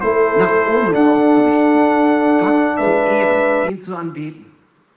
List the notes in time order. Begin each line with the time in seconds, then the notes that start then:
0.00 A3 E4 A4 C5
0.90 D4 F#5
2.76 G#3 B4 E5